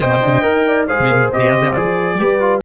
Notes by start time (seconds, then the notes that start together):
0.00 C4 C5 D#5 G5
0.21 D4
0.42 D#4 A#4
0.67 D5
0.87 G#3 G#4 C5 F5
1.09 A#3
1.31 C4 G4 D#5
1.72 F3 G#4 D5
2.19 G3 G4 B4
2.40 F4